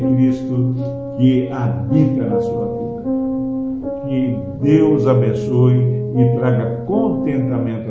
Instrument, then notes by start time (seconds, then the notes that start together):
tuba
0.00 C4
0.76 C#4
1.88 C4
2.29 A#3
3.03 C4
3.83 C#4
4.60 G#3
6.14 A#3
6.92 C4